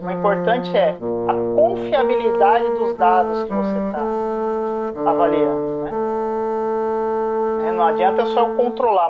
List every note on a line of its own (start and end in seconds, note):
0.00 0.98 F3
0.98 1.95 A#2
1.95 2.94 A#3
2.96 3.46 A3
3.49 3.94 G3
3.94 4.93 A3
4.94 5.89 D3
5.89 8.84 A3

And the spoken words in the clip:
o importante é a confiabilidade dos dados que você está avaliando, né? né? Não adianta só eu controlar,